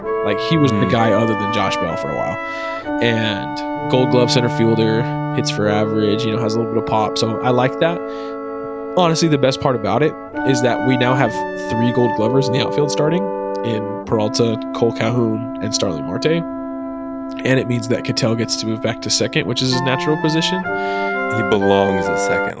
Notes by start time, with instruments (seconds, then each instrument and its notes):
0.00 tuba A3, trombone E4, horn A4, trumpet C#5
0.94 tuba B3, trombone D4, trumpet D5
1.88 tuba C#4, trombone E4, trumpet E5
2.82 trombone D4, tuba D4, trumpet F#5
3.75 tuba D3
5.62 tuba A3, trombone C#4, trumpet E5
10.31 trombone D4, tuba D4, trumpet F#5
11.25 tuba F#3, trumpet A5
12.19 tuba G3, horn B4, trumpet G5
14.05 tuba C4, trombone E4, horn C5
19.71 tuba F3, trombone F4, trumpet A5
20.17 trombone E4
20.63 tuba G3, trombone D4, trumpet F5
21.12 trombone C4
21.57 trombone D4, horn B4, trumpet G5
22.04 trumpet F5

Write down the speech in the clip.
Like he was the Mhm. guy other than Josh Bell for a while, and Gold Glove center fielder hits for average. You know, has a little bit of pop. So I like that. Honestly, the best part about it is that we now have three Gold Glovers in the outfield starting in Peralta, Cole Calhoun, and Starling Marte. And it means that Ketel gets to move back to second, which is his natural position. He belongs a second.